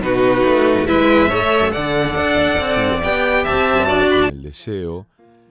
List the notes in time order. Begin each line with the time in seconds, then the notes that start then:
0.00 B2 D#4 F#4 B4
0.44 A3
0.86 G#3 E4 B4 E5
1.28 A3 A4 C#5
1.71 D3 D5 F#5
2.15 D4
2.59 C4
3.02 B3 G4 G5
3.43 C4 E5 A5
3.86 D4 F#4 D5
4.10 B5
4.21 A5